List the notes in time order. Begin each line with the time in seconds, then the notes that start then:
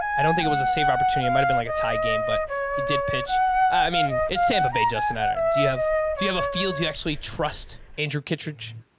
0.00 G#5
0.41 F#5
1.21 F5
1.65 D#5
2.48 C#5
3.26 F#5
3.91 F5
4.08 D#5
4.34 F5
4.50 F#5
4.72 A#5
4.93 G#5
5.17 F#5
5.34 E5
5.75 D#5
6.16 C#5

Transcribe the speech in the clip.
I don't think it was a save opportunity. It might have been like a tie game, but he did pitch. Uh, I mean, it's Tampa Bay, Justin. I don't, do you have do you have a field? Do you actually trust Andrew Kittredge?